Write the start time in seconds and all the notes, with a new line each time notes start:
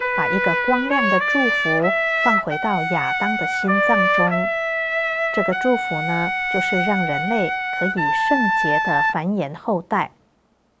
0.00 B4
0.90 C#5
1.19 D5
1.83 E5
2.50 F#5
3.67 D5
4.30 E5
5.51 F#5
7.96 A5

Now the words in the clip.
把一个光亮的祝福放回到亚当的心脏中。这个祝福呢，就是让人类可以圣洁的繁衍后代。